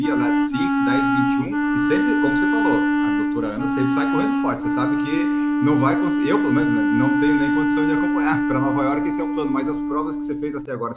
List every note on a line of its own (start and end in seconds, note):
0.00 0.49 D4
0.49 1.48 C#4
1.48 3.52 D4
3.55 4.57 C#4
4.58 10.65 D4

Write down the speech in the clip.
ia lá 5, 10, 21, e sempre, como você falou, a doutora Ana sempre sai correndo forte. Você sabe que não vai conseguir, eu pelo menos, né, não tenho nem condição de acompanhar. Para Nova York, esse é o plano, mas as provas que você fez até agora,